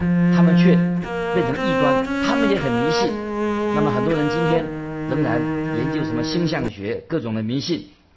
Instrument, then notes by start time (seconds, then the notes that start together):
cello
0.00 F3
1.03 A#3
1.56 C4
2.05 C#4
2.58 A#3
3.07 G#3
4.12 A#3
4.59 D#3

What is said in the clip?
他们却变成异端，他们也很迷信。那么很多人今天仍然研究什么星象学，各种的迷信。